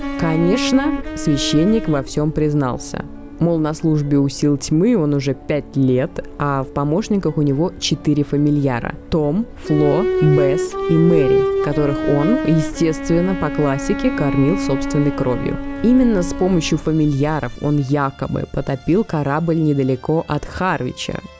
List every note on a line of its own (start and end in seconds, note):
0.00 1.02 C#4
1.04 2.06 D#4
2.06 9.65 C#4
9.65 10.66 F#4
10.71 11.69 G4
11.69 12.71 D#4
12.73 16.80 C#4